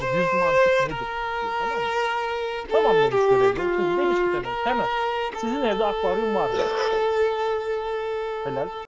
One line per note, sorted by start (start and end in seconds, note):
0.00 0.88 C5
0.89 2.65 A#4
2.70 3.11 A4
3.11 3.55 G4
3.57 4.44 F4
4.44 5.32 A#4
5.33 8.85 A4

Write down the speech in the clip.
Bu düz mantık nedir diyor tamam mı? Tamam demiş görevli. Şimdi demiş ki Temel, Temel sizin evde akvaryum var mı? Helal.